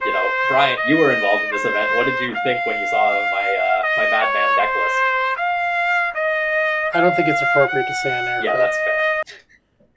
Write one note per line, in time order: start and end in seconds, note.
0.00 0.77 C5
0.77 1.52 D#5
1.52 2.29 C5
2.34 3.83 F5
3.83 4.21 D#5
4.21 4.59 C#5
4.59 5.36 C5
5.36 6.13 F5
6.14 6.91 D#5
6.92 7.67 F5
7.67 8.44 F#5
8.46 9.23 D#5